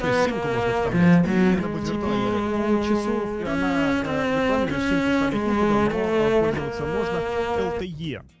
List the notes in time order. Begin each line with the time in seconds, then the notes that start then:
0.00 B3
0.29 A#3
0.92 F3
1.26 F#3
1.59 G#3
3.46 C#4
4.05 C4
4.70 C#4
5.32 G#3
5.90 A3
6.58 A#3